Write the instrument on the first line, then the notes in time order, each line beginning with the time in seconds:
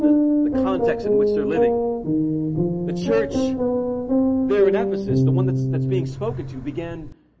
tuba
0.00 D4
0.52 C4
0.79 A#3
1.03 G#3
1.54 A#3
2.03 D#3
2.57 F3
3.05 C#4
3.33 C4
3.57 B3
4.08 C4
4.57 G3
5.09 C3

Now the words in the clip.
the, the context in which they're living. The church there in Ephesus, the one that's, that's being spoken to, began